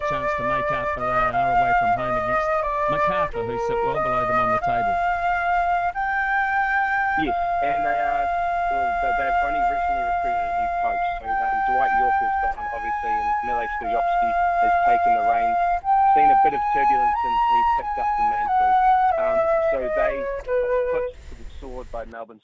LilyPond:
\new Staff \with { instrumentName = "flute" } { \time 4/4 \tempo 4 = 91 d''4. dis''8 f''4 dis''4 | d''4 ais'4 dis''4 f''4~ | f''4 g''2 f''4~ | f''1~ |
f''4 g''2 gis''4~ | gis''4 f''2. | g''4 gis''4 ais''4 gis''4 | fis''4 e''4 dis''8 cis''8 b'4 | }